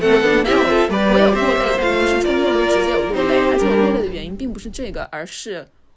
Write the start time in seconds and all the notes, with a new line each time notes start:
0.00 A3 C4 A4 F#5
0.21 B3 D4
0.44 C4 E4 G4 E5
0.68 F4 A4
0.89 G3 G4 B4 D5
1.32 C4 C5 E5
1.56 A#3
1.79 A3 F4 F5
2.24 A#3 A#4 D5
3.11 C4 D#4 G4 C5
3.58 G3 D4 A#4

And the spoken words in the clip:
我的没有，我我有落泪，但不是冲动，是直接有落泪。而且我落泪的原因并不是这个，而是